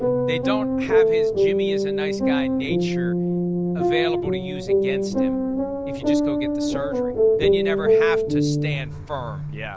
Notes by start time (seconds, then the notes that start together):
0.00 B3
0.42 C4
0.89 A3
1.35 G3
2.20 C4
2.69 F3
3.79 F4
4.24 F#3
4.67 G3
5.14 C4
5.56 C#4
6.03 D4
6.72 C#4
6.91 B3
7.16 A3
7.41 G3
7.83 A3
8.27 D3